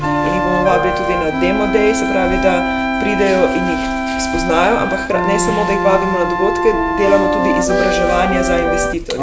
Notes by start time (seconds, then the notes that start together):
0.00 D4 F4 D5 A5
0.65 A#3 G5
1.28 C4 E4 C5
5.10 F3 F4 A5
6.38 F4
6.72 E4
6.99 D4 D5
7.36 C4
7.67 B3 G4 G5
8.30 C4 E5
8.63 B3 D5